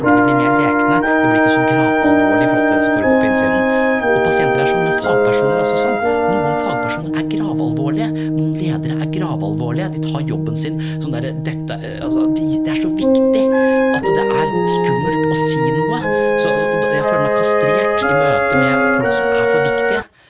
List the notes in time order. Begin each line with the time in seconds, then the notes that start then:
0.00 D4 F4 A#4 F5
1.00 D#4 G5
2.01 D4
3.01 C4 C5 G#5
4.00 A#3 G4 G5
5.02 G#3 C5 F5
6.00 A#3 D4 A#4
7.00 D#3 D#4 G5
12.02 D#4
13.00 C4 C5
13.51 G#5
14.02 G3 A#4 A#5
14.51 F3 G#4
15.03 D#3 A#4
16.01 G#3 C5 G#5
17.00 G#4 D#5
18.00 C#4 C#5 F5
18.52 C4
19.00 A#3 A#4 F#5